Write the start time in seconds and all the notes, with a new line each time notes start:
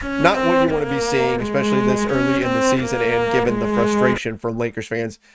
0.01 C#4
0.33 C4
0.70 A#3
1.39 G#3
2.09 C#4
2.42 C4
2.79 A#3
3.47 G#3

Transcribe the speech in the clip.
not what you want to be seeing, especially this early in the season. And given the frustration from Lakers fans